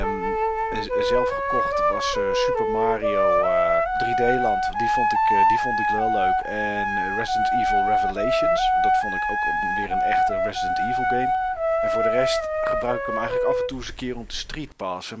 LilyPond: \new Staff \with { instrumentName = "flute" } { \time 4/4 \tempo 4 = 140 a'2 b'4 cis''4 | d''8 cis''8 b'4 a'4 d''4 | e''4 fis''2 gis''4 | a''4 gis''4 fis''4 gis''4~ |
gis''4 fis''2 e''4 | fis''4 gis''2 fis''4 | e''8 fis''2~ fis''8 e''4~ | e''4 dis''4 cis''4 b'4 | }